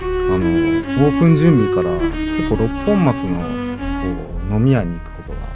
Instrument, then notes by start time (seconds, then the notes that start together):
viola
0.00 F#4
0.40 E4
0.83 C#4
1.26 F#4
2.00 E4
2.12 D#4
2.52 C#4
3.39 B3
3.77 C#4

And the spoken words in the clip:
あのオープン準備から結構六本松のこう飲み屋に行くことが